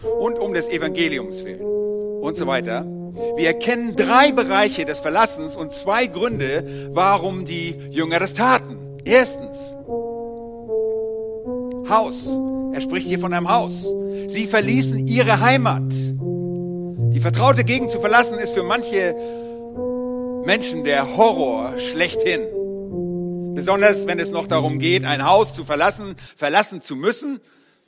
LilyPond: \new Staff \with { instrumentName = "tuba" } { \time 4/4 \tempo 4 = 76 ais4 fis4 gis4 f4 | ais4 c'4 cis'2 | cis2.~ cis8 cis'8~ | cis'8 ais4 a4 b4 c'8~ |
c'8 f4 g4 c4.~ | c8 f4 ais,4 ais4.~ | ais4 b2 c'8 b8 | a8 g8 f4 g4 c4 | }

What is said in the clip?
und um des Evangeliums willen und so weiter. Wir erkennen drei Bereiche des Verlassens und zwei Gründe, warum die Jünger das taten. Erstens, Haus. Er spricht hier von einem Haus. Sie verließen ihre Heimat. Die vertraute Gegend zu verlassen ist für manche Menschen der Horror schlechthin. Besonders wenn es noch darum geht, ein Haus zu verlassen, verlassen zu müssen,